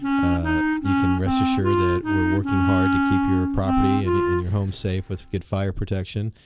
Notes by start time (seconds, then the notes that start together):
0.00 C#4
0.41 D#4
0.80 C#4
1.22 C4
1.61 F4
2.01 D#4
2.41 C#4
3.62 C4
4.02 F4